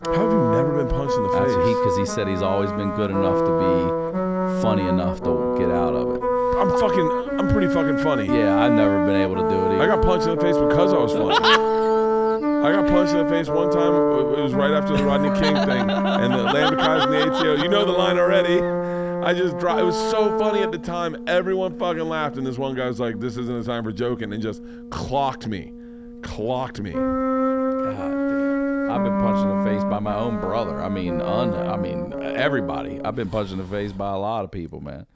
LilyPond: \new Staff \with { instrumentName = "bassoon" } { \time 4/4 \tempo 4 = 58 e4 b4 gis4 e4 | fis4 b,4 b4 cis'4 | d'4 a4 d4 a4 | d'4 d4 g2 |
c'4 f2 a4 | ais1~ | ais2 c'4 cis'4 | g4 gis4 f4 cis4 | }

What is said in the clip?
How have you never been punched in the That's face? he because he said he's always been good enough to be funny enough to get out of it. I'm fucking. I'm pretty fucking funny. Yeah, I've never been able to do it. Either. I got punched in the face because I was funny. I got punched in the face one time. It was right after the Rodney King thing, and the Lambda Chi's in the ATO. You know the line already. I just dropped. It was so funny at the time. Everyone fucking laughed, and this one guy was like, "This isn't a time for joking," and just clocked me, clocked me. God damn. I've been punched in the face by my own brother. I mean, un, I mean, everybody. I've been punched in the face by a lot of people, man.